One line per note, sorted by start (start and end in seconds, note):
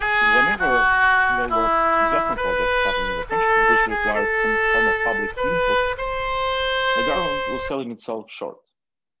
0.00 0.57 G#4
0.59 1.48 F#4
1.49 2.36 E4
2.36 3.25 B4
3.29 3.89 A4
3.89 4.14 G#4
4.14 5.33 A4
5.36 5.96 B4
5.97 7.71 C5